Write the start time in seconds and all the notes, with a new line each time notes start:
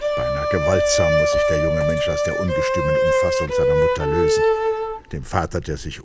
0.00 D5
2.48 C5
3.49 B4
3.99 A4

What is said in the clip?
Beinahe gewaltsam muss sich der junge Mensch aus der ungestümen Umfassung seiner Mutter lösen. Dem Vater, der sich